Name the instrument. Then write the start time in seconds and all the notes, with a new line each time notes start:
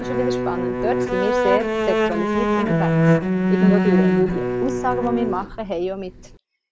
cello
0.00 B2
1.07 B3
1.61 A3
2.12 G#3
2.68 E3
3.21 F#3
4.30 B2